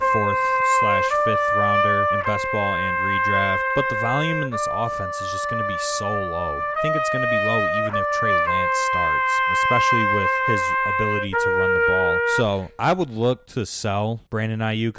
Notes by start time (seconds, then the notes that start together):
0.00 C5
1.09 D5
2.24 C5
4.51 D5
6.75 D#5
7.92 D5
8.46 C5
11.32 A#4